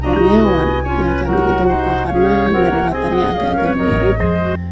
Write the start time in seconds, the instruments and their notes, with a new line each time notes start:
0.00 bassoon D4, clarinet F#4, oboe D#5, flute A#5
0.22 bassoon D#4
0.41 bassoon B3, flute G#5
0.83 bassoon C#4, clarinet F4, oboe C#5
1.06 oboe B4
1.24 bassoon F#3, clarinet F#4, oboe A#4, flute F#5
1.68 bassoon D#4, oboe C5
2.07 bassoon C#4, clarinet G#4, oboe C#5, flute F5
2.50 bassoon C4, clarinet A#4, flute F#5
2.70 bassoon A#3
2.89 bassoon C4, clarinet G#4, oboe D#5, flute G#5
3.12 flute F#5
3.32 bassoon C#4, flute F5
3.55 clarinet A#4, oboe C#5
3.64 clarinet B4
3.75 bassoon F#3, clarinet A#4, flute D#5
4.16 bassoon G#3, clarinet G#4, oboe C5
4.40 clarinet F#4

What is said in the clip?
Kurniawan yang cantik itu luka karena dari latarnya agak-agak mirip